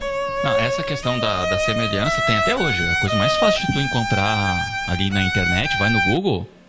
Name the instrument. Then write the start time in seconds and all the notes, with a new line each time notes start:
violin
0.00 C#5
1.03 D#5
2.04 E5
2.56 F#5
3.07 D#5
3.56 G5
5.11 F#5
5.63 G5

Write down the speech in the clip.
Não, essa questão da, da semelhança tem até hoje. A coisa mais fácil de tu encontrar ali na internet, vai no Google,